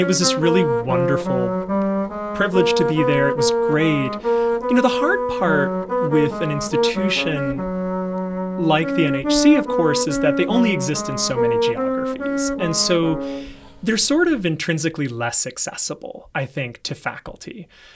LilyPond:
\new Staff \with { instrumentName = "bassoon" } { \time 4/4 \tempo 4 = 143 cis'8 c'8 ais4 f4 fis4 | g4 gis4 ais4 b4 | ais4 gis4 ais4 b4~ | b4 fis4 b8 ais8 gis4 |
ais8 fis8 cis8 cis'8 fis2~ | fis4 cis'4 d'4 b4 | cis'4 fis4 gis4 ais4 | c'4 cis'4 gis4 cis4 | }